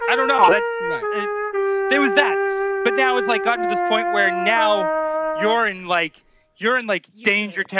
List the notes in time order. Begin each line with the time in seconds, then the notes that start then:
0.00 A#4
1.02 G#4
1.52 G4
3.55 F4
4.56 D#4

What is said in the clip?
I don't know oh, that Right. It, there was that, but now it's like gotten to this point where now you're in like you're in like You're danger there.